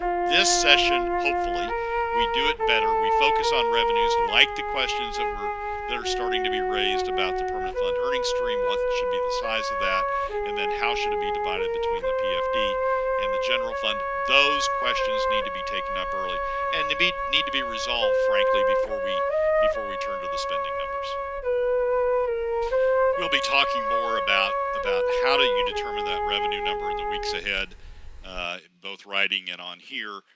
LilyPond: \new Staff \with { instrumentName = "flute" } { \time 4/4 \tempo 4 = 70 f'2 ais'4 a'4 | ais'4 gis'2 fis'4~ | fis'4 b'2 cis''4 | gis'4. ais'8 c''2 |
cis''4. c''8 cis''2~ | cis''4 c''4 cis''8 dis''8 cis''4~ | cis''4 b'4 ais'8 c''8 cis''4~ | cis''4 b'4 gis'2 | }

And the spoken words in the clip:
This session, hopefully, we do it better. We focus on revenues, like the questions that were that are starting to be raised about the permanent fund earning stream. What should be the size of that, and then how should it be divided between the PFD and the general fund? Those questions need to be taken up early and be, need to be resolved, frankly, before we before we turn to the spending numbers. We'll be talking more about about how do you determine that revenue number in the weeks ahead uh, both writing and on here.